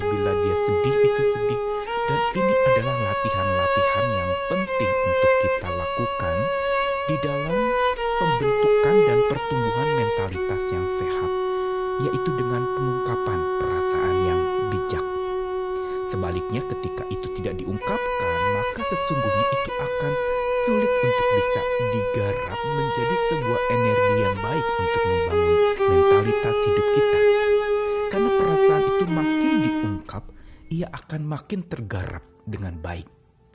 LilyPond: \new Staff \with { instrumentName = "violin" } { \time 4/4 \tempo 4 = 64 gis'2 ais'8 c''8 cis''4~ | cis''4 c''4 cis''2 | b'8 ais'8 gis'4 ais'4 fis'4~ | fis'1~ |
fis'2. b'4 | cis''4 b'2. | ais'4 b'4 ais'4 gis'8 g'8 | gis'2 g'4 dis'4 | }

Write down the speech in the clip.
bila dia sedih itu sedih. Dan ini adalah latihan-latihan yang penting untuk kita lakukan di dalam pembentukan dan pertumbuhan mentalitas yang sehat, yaitu dengan pengungkapan perasaan yang bijak. Sebaliknya, ketika itu tidak diungkapkan, maka sesungguhnya itu akan sulit untuk bisa digarap menjadi sebuah energi yang baik untuk membangun mentalitas hidup kita. Karena perasaan itu makin diungkap, ia akan makin tergarap dengan baik.